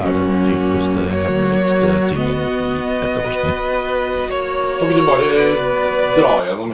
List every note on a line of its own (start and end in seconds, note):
0.00 1.07 F#2
0.00 2.14 A#3
0.00 1.10 C#4
0.00 1.10 F#4
1.08 2.15 F#3
1.08 3.23 F#4
1.08 2.16 C#5
2.15 3.22 B3
2.15 4.29 B3
2.15 4.29 D#5
3.23 6.40 F#4
3.23 4.30 B4
4.29 5.36 A#3
4.29 5.35 C#5
5.35 6.40 B3
5.35 6.40 B4
5.35 6.40 D5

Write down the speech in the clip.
er den dypeste, hemmeligste tingen i etterforskning. Kan ikke du bare dra gjennom